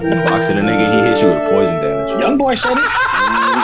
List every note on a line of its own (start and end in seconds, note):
0.00 0.59 E3
0.00 0.58 E4
0.00 0.58 A#4
0.00 0.61 G5
0.58 0.89 F3
0.58 1.76 D4
0.58 2.07 A4
0.58 1.18 F5
0.91 1.18 G3
1.18 2.37 A3
1.18 2.37 E5
1.79 2.38 C#4
2.09 2.38 G4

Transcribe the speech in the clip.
You boxing a nigga, he hit you with poison damage. Young boy said it.